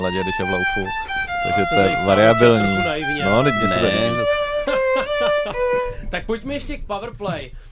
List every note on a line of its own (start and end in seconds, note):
0.00 0.21 A#5
0.21 0.41 A5
0.41 0.84 G5
0.84 1.05 A5
1.08 1.27 G5
1.27 2.11 F5
2.11 2.53 E5
2.53 2.95 F5
3.00 3.19 G5
3.19 3.40 F5
3.40 3.82 E5
3.82 4.66 D5
4.67 5.06 C5
5.06 5.48 D5
5.53 5.95 B4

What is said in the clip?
ladě, když je v laufu. Takže to je variabilní. No, ne, ne to... tak pojďme ještě k powerplay,